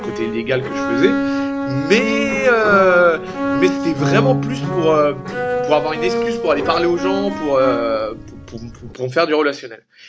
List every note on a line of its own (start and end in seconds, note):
0.00 0.66 G#3
0.67 1.98 C#4
1.98 2.31 A3
2.32 2.65 G#3
2.67 3.33 F#3
3.33 3.98 C#4
3.98 4.64 C#3
4.64 5.30 F#3
5.31 5.93 B3
5.93 6.59 A#3
6.64 6.96 B3
6.96 7.27 C#4
7.27 7.58 D#4
7.58 7.91 C#4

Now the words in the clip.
côté légal que je faisais, mais euh, mais c'était vraiment plus pour euh, pour avoir une excuse pour aller parler aux gens, pour pour, faire du relationnel.